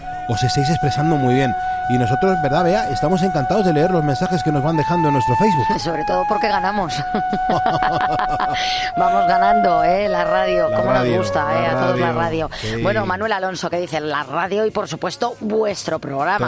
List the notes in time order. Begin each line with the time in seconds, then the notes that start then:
0.00 F#5
4.72 A5
5.78 G#5
6.84 F#5
8.91 F5
10.02 D#5
11.06 C#5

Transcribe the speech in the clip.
os estáis expresando muy bien. Y nosotros, ¿verdad, Bea? Estamos encantados de leer los mensajes que nos van dejando en nuestro Facebook. Sobre todo porque ganamos. Vamos ganando, ¿eh? La radio. La Cómo radio, nos gusta, ¿eh? A todos la radio, sí. Bueno, Manuel Alonso que dice la radio y por supuesto vuestro programa.